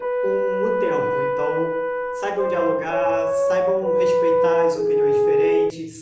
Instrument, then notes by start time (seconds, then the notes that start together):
horn
0.00 B4
2.36 C5
2.89 C#5
3.82 B4
4.75 G#4